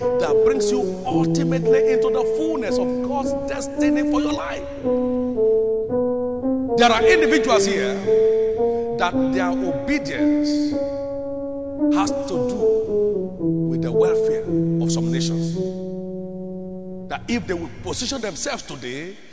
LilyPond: \new Staff \with { instrumentName = "tuba" } { \time 4/4 \tempo 4 = 112 b8 a8 gis8 fis8 e4 a4~ | a4 b4 cis'4 d'4 | cis'4 b4 a4 b4 | c'8 ais8 a4 g4 a4 |
ais4 c'4 cis'4 d'4 | cis'2 d'8 cis'8 b8 a8 | gis8 fis8 e4 a4 e4~ | e4 fis2. | }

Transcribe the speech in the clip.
that brings you ultimately into the fullness of God's destiny for your life. There are individuals here that their obedience has to do with the welfare of some nations. That if they will position themselves today,